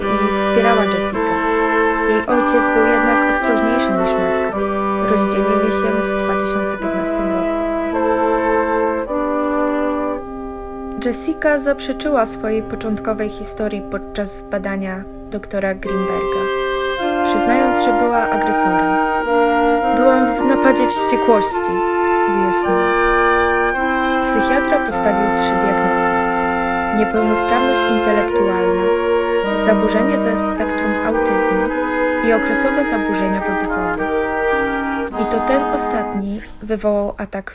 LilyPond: <<
  \new Staff \with { instrumentName = "flute" } { \time 4/4 \tempo 4 = 53 d''4 c''4 d''4 e''4 | d''2 e''4 c''4 | d''4 dis''2.~ | dis''2. f''4 |
g''4 f''4 ais''4 a''4 | g''2 f''2~ | f''4 cis''4 dis''4 b'4~ | b'4 ais'8 gis'8 ais'4 gis'4 | }
  \new Staff \with { instrumentName = "oboe" } { \time 4/4 b'4 a'4 g'4. a'8 | b'2. a'4 | g'1~ | g'2 c''4. ais'8~ |
ais'2. a'4 | d''4 c''8 g'8 a'2 | c''4 ais'2 gis'8 g'8 | gis'4. g'16 f'16 g'4 dis'4 | }
  \new Staff \with { instrumentName = "clarinet" } { \time 4/4 g'4 e'4 d'4 e'8 fis'8 | g'2 e'2 | d'4 c'2.~ | c'2 g'4 f'4 |
dis'4 d'8 dis'8 f'8 g'8 f'4~ | f'4 e'4 c'2 | f'2 dis'2~ | dis'2~ dis'8 cis'8 b4 | }
  \new Staff \with { instrumentName = "bassoon" } { \time 4/4 g4 a4 b4 c'4 | g2 gis4 a4 | b4 c'2.~ | c'2. d'4 |
dis'4 ais8 c'8 d'8 dis'8 f'4 | ais4 c'4 f2 | a4 ais4 g4 gis8 ais8 | b8 cis'8 dis'4 dis4 gis4 | }
>>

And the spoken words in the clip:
i wspierała Jessikę. Jej ojciec był jednak ostrożniejszy niż matka. Rozdzielili się w 2015 roku. Jessica zaprzeczyła swojej początkowej historii podczas badania doktora Greenberga, przyznając, że była agresorem. Byłam w napadzie wściekłości, wyjaśniła. Psychiatra postawił trzy diagnozy niepełnosprawność intelektualna, zaburzenie ze spektrum autyzmu i okresowe zaburzenia wybuchowe. I to ten ostatni wywołał atak